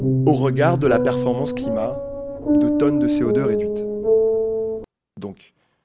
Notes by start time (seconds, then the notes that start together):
0.00 C3
0.86 B3
1.61 C#4
2.45 D4
3.23 G#3
4.03 A3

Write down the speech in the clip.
au regard de la performance climat de tonnes de CO2 réduites. Donc,